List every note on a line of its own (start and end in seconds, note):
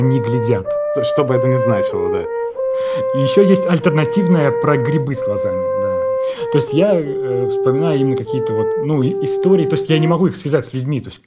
0.00 0.64 A#4
0.64 1.28 D5
1.28 1.89 C5
1.89 2.21 G#4
2.21 2.53 A#4
2.55 3.80 C5
3.80 5.08 A#4
5.13 6.37 C5
6.37 6.66 A#4
6.66 6.98 G#4
7.04 8.25 G4
8.25 8.89 A4
8.94 9.88 G4
9.88 10.20 F4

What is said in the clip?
не глядят. Что бы это ни значило, да. Еще есть альтернативная про грибы с глазами, да. То есть я э, вспоминаю именно какие-то вот, ну, истории, то есть я не могу их связать с людьми, то есть